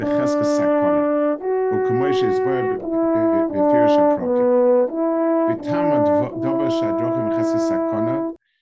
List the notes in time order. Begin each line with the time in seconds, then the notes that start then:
0.01 D4
1.40 F#4
2.82 E4
3.49 D4
4.19 B3
4.88 E4
5.58 D4
6.31 E4